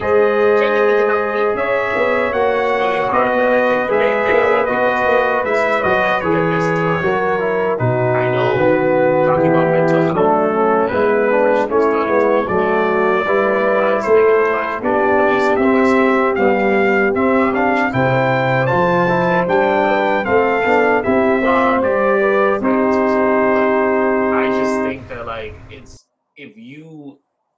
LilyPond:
<<
  \new Staff \with { instrumentName = "trumpet" } { \time 4/4 \tempo 4 = 77 dis''2 e''4 fis''4 | dis''4 e''4 dis''4 e''8 dis''8 | cis''2 b'2 | g'4 a'4 b'4 cis''4 |
d''2 c''4 d''4 | e''4 f''4 e''8 f''8 g''4 | a''4 g''4 f''4 e''4 | d''4 c''2. | }
  \new Staff \with { instrumentName = "horn" } { \time 4/4 c''2 cis''2 | b'1~ | b'4 ais'4 fis'2 | e'4 d'8 cis'8 b4 e'4 |
fis'4 b'4 a'4 g'4~ | g'2. c''4~ | c''4. b'8 a'4 g'8 c''8~ | c''8 b'8 g'2. | }
  \new Staff \with { instrumentName = "trombone" } { \time 4/4 gis'2. fis'4~ | fis'4 gis'4 fis'4 e'8 fis'8 | gis'4 fis'8 e'8 dis'4 b4~ | b4 a4 e'8 d'8 cis'8 b8 |
a4 e'2 d'4 | c'4 g4 c'8 d'8 e'4 | f'8 e'8 d'4 c'8 d'8 e'8 f'8 | g'4 dis'2. | }
  \new Staff \with { instrumentName = "tuba" } { \time 4/4 gis2 cis'8 b8 ais4 | b4 gis8 ais8 b8 ais8 gis8 fis8 | e4 fis4 b,4 dis4 | e4 fis4 gis4 a8 gis8 |
fis4 g4 a4 b4 | c'4 b4 c'4 c4 | f4 g4 a8 b8 c'4 | g4 c'2. | }
>>